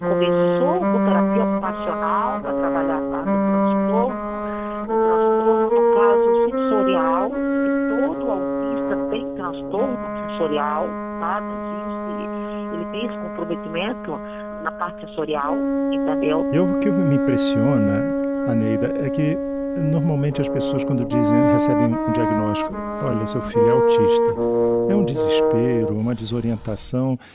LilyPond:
\new Staff \with { instrumentName = "bassoon" } { \time 4/4 \tempo 4 = 74 f4 g4 gis4 cis4 | g4 gis4 a4 ais4 | c'4 cis'4 cis2 | gis1~ |
gis2. cis'4~ | cis'1~ | cis'4 cis4 d'4 dis'4 | gis4 ais4 ais,4 dis4 | }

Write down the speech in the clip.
começou com terapia ocupacional para trabalhar a parte do transtorno, o transtorno no caso sensorial, que todo autista tem transtorno sensorial, tá? Não existe, ele tem esse comprometimento na parte sensorial, entendeu? E o que me impressiona, Aneida, é que Normalmente as pessoas quando dizem, recebem um diagnóstico, olha, seu filho é autista, é um desespero, uma desorientação.